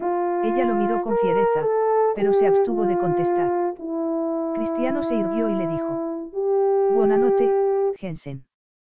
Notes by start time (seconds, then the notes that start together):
0.00 F4
1.07 A#4
1.61 A4
2.17 G4
2.67 F4
3.78 E4
6.32 G4